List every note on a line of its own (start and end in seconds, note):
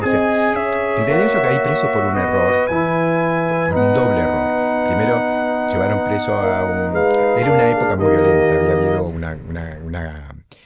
0.00 0.53 C4
0.00 1.06 G#4
0.00 0.55 D#5
0.00 0.55 G#5
0.53 1.06 C#4
0.53 2.13 C#5
0.53 2.14 E5
1.07 2.13 A#3
1.07 2.69 F#4
2.13 2.68 B3
2.13 6.37 B4
2.13 2.66 D#5
2.66 3.74 E3
2.66 3.70 E4
2.66 3.72 G#5
3.70 6.39 B3
3.70 7.42 D#4
3.70 6.93 F#5
6.39 6.91 A#3
6.39 6.92 A#4
6.91 7.44 G#3
6.91 7.45 B4
6.91 7.99 F5
7.44 7.97 A#3
7.44 7.97 D4
7.44 7.71 A#4
7.73 7.95 G#4
7.95 9.04 D#3
7.95 9.06 A#3
7.95 9.02 G4
7.95 9.05 D#5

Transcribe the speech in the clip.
O sea, en realidad yo caí preso por un error, por un doble error. Primero, llevaron preso a un... Era una época muy violenta, había habido una, una, una